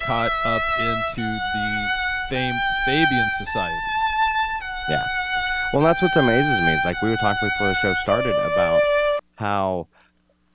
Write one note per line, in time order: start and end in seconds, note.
0.00 1.14 E5
1.17 2.33 F#5
2.33 3.46 G5
3.46 4.60 A5
4.60 5.76 F#5
5.80 6.92 G5
6.92 8.07 F#5
8.07 9.19 D5